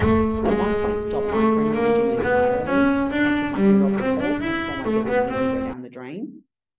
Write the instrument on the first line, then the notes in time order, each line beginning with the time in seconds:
double bass
0.00 A3
0.48 G#3
1.32 A3
1.74 A#3
2.23 B3
2.66 C#4
3.11 D4
3.54 G3
3.99 C4
4.20 D4
4.40 E4
4.84 A3
5.07 B3
5.29 C4